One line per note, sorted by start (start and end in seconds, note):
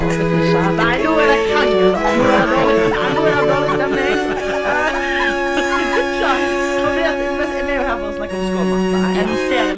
0.00 0.96 E3
0.00 1.46 E4
0.00 0.96 G#4
0.00 0.96 B4
0.96 1.45 A3
0.96 1.95 A4
0.96 1.47 C#5
1.47 1.71 G#3
1.47 1.95 F#4
1.47 1.95 D5
1.72 1.95 F#3
1.95 2.43 G#3
1.95 2.92 E4
1.95 2.43 B4
1.95 2.19 E5
2.21 2.44 D5
2.43 2.92 A3
2.43 4.38 A4
2.43 2.93 C#5
2.93 3.88 D3
2.93 4.88 F#4
2.93 3.91 D5
3.88 4.36 D4
3.88 4.38 F#5
4.38 4.65 C#4
4.38 4.87 D5
4.38 8.28 G#5
4.65 4.86 B3
4.86 8.27 C#4
4.86 8.30 F4
4.86 9.25 C#5
8.29 9.27 F#3
8.29 9.75 F#4
8.29 9.26 A#5
9.25 9.75 D#4
9.25 9.73 C5
9.25 9.49 G#5
9.49 9.73 F#5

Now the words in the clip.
og Fetisha? Nei, nå er det krangel, da. Nå er det dårlig, nei, nå er det dårlig stemning. Uh, Fetisha for fordi at, Vi er jo her for å snakke om Skål, Martha. En Ja. serie